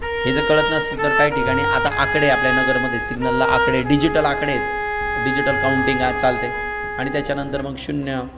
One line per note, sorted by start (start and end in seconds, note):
0.01 0.97 A#4
0.97 1.29 A4
1.30 1.89 A#4
1.89 3.17 G#4
3.20 3.84 A#4
3.84 7.64 G#4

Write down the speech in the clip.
हे जर कळत नसेल तर काही ठिकाणी आता आकडे आपल्या नगरमध्ये सिग्नलला आकडे डिजिटल आकडे आहेत. डिजिटल काउंटिंग आज चालते. आणि त्याच्यानंतर मग शून्य